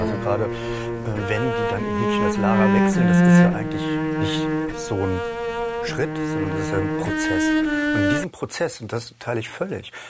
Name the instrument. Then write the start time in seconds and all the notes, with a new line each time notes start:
cello
0.00 A#2
1.19 A#3
1.76 G#3
2.35 G3
2.94 F3
3.51 D#3
4.70 A#3
5.88 D#3
7.07 D#4
7.65 D4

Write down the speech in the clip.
Also Mhm. gerade äh, wenn die dann in das Lager wechseln, das ist ja eigentlich nicht so ein Schritt, sondern das ist ja ein Prozess. Und in diesem Prozess, und das teile ich völlig,